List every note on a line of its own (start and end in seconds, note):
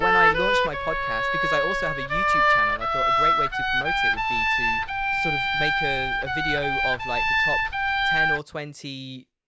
0.00 0.33 A4
0.33 0.68 B4
0.72 2.09 C#5
2.09 2.78 D5
2.79 3.49 E5
3.51 3.84 F#5
3.84 4.16 G5
4.16 4.86 A5
4.87 6.25 G5
6.25 6.60 F#5
6.61 6.96 G5
6.99 7.69 A5
7.72 8.39 G5